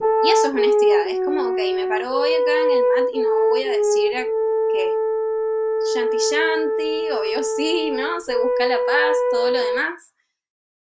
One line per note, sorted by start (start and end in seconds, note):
0.00 0.52 A4
0.54 1.02 G#4
1.02 2.05 F#4
2.09 3.13 B4
3.13 3.62 A4
3.62 4.14 G#4
4.14 8.27 A4
8.27 9.82 B4